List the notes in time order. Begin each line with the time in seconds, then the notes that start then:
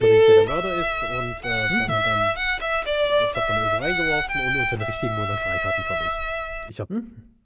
0.00 A4
0.46 E5
1.42 F#5
1.88 E5
2.35 F#5
2.60 E5
2.85 D5
3.34 E5
3.81 F#5
4.28 G5
4.79 E5